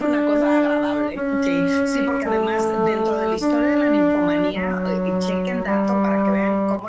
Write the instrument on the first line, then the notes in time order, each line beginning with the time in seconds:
bassoon
0.00 D4
1.15 C#4
2.24 A3
3.40 D4
4.54 F#3
5.66 G3